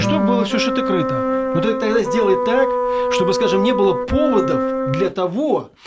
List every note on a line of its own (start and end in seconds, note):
0.00 0.48 G3
0.48 2.01 C4
2.03 4.07 B3
4.07 5.09 C4